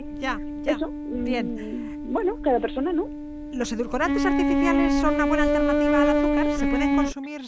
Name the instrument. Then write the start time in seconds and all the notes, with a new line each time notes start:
viola
0.00 D4
4.05 C#4
5.06 D4
6.58 C#4